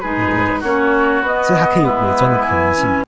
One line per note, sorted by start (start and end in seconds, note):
0.00 0.63 G#3
0.00 0.64 D#4
0.00 0.60 G#4
0.00 0.61 B4
0.60 1.21 A#3
0.60 1.23 C#4
0.60 1.81 F#4
0.60 1.24 C#5
1.21 1.82 B3
1.21 2.75 B3
1.21 1.84 D#5
1.84 2.46 G#3
1.84 3.04 E4
1.84 2.42 B4
2.42 3.04 E3
2.42 3.03 G#5
2.76 3.04 C#4